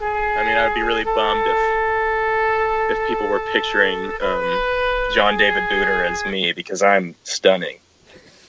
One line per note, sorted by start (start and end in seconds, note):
0.00 1.04 G#4
1.04 4.20 A4
4.20 5.25 B4
5.26 6.32 G#4